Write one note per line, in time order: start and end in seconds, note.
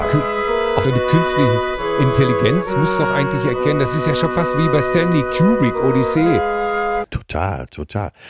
0.00 0.42 G#3
0.00 0.88 G#4
0.00 2.64 B4
0.00 0.87 E5
0.46 0.87 A#3
0.87 1.76 B3
0.87 1.77 F#4
0.87 1.77 D#5
1.77 2.65 E3
1.77 2.65 G#4
1.77 3.52 C#5
2.65 3.55 F#3
2.65 6.18 F#4
2.65 3.52 A#4
3.52 5.30 B2
3.52 7.04 B4
3.52 6.15 D#5
5.30 5.73 B3
5.73 6.17 A#3
6.15 7.04 G#3
6.15 7.03 F5
6.22 7.04 G#4